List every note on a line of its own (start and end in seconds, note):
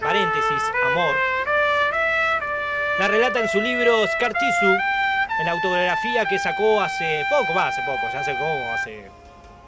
0.01 0.73 A4
0.73 0.97 B4
0.97 1.45 C5
1.45 1.92 D5
1.92 2.40 E5
2.40 3.35 D5
3.35 4.31 E5
4.34 4.78 F5
4.78 5.26 G5
5.28 6.24 A5
6.24 8.88 G5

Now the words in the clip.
paréntesis, amor, la relata en su libro Scar en la autobiografía que sacó hace poco, va, hace poco, ya sacó hace